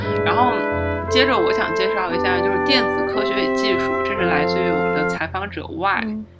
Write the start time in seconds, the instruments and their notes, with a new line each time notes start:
0.00 tuba G#3, horn D4, trombone E4, trumpet B4
1.06 tuba A3, horn A4, trumpet C5
2.08 tuba B3, trombone D4, horn G4, trumpet D5
3.12 trombone C4, tuba C4, trumpet E5
4.13 tuba F3, horn A4, trumpet F5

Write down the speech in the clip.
然后 接着我想介绍一下，就是电子科学与技术，这是来自于我们的采访者 Y。